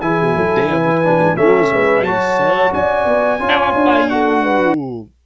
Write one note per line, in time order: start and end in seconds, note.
0.00 0.34 E3
0.00 1.03 E4
0.00 0.35 G#4
0.00 1.37 G#5
0.35 0.67 F#3
0.35 0.68 A4
0.67 1.35 E3
0.67 1.36 B4
1.03 1.36 D4
1.36 1.71 A3
1.36 2.04 C#4
1.36 1.71 A4
1.36 2.03 E5
1.71 2.00 G#3
1.71 2.05 B4
2.00 2.68 F#3
2.00 3.40 F#4
2.00 2.72 C#5
2.00 2.72 A5
2.72 3.05 C#4
2.72 3.40 D5
2.72 4.09 G#5
3.05 3.39 B3
3.39 3.73 C#4
3.39 4.08 F4
3.39 4.09 C#5
3.74 4.74 D4
4.09 4.74 F#4
4.09 4.42 A4
4.09 4.74 F#5
4.42 4.74 B4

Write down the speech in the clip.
o Den é muito poderoso, meu pai é insano. Aí, ela, aí o,